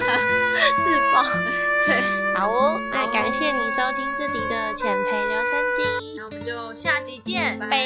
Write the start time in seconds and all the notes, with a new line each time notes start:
0.00 B4
0.60 C#5
1.20 D5
2.41 C#5
4.79 B4